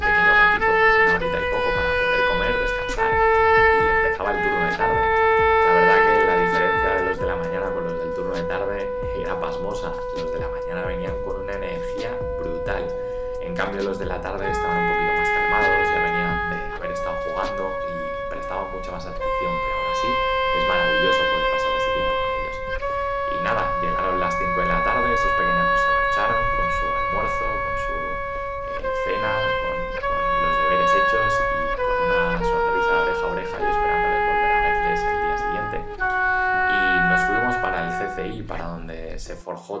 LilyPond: \new Staff \with { instrumentName = "oboe" } { \time 4/4 \tempo 4 = 50 gis'8 a'8 b'4. a'4 gis'8 | a'2 b'2~ | b'1 | gis'2 cis''2 |
c''2. cis''4~ | cis''1 | c''4 cis''4. b'8 ais'4 | gis'2 fis'2 | }